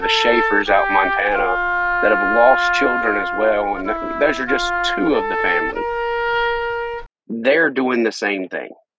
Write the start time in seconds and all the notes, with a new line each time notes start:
0.00 A4
0.66 G4
1.32 F4
3.83 E4
4.46 F4
5.13 A4
5.74 A#4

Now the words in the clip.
the Schaefers out in Montana, that have lost children as well. And those are just two of the family. they're doing the same thing.